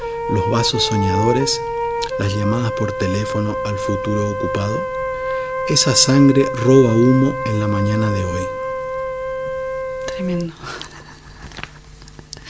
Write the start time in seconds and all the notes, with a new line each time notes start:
0.00 A#4
0.72 A4
1.39 A#4
2.09 C5